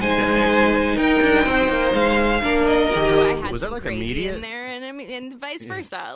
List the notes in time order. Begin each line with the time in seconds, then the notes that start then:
0.00 G#3 D#4 C5 G#5
0.96 D#4 A#4 G5
1.21 D4
1.45 C4 C5
1.68 A#3
1.93 G#3 F5
2.42 A#3 D4 A#4
2.66 D#5
2.95 D#3 G4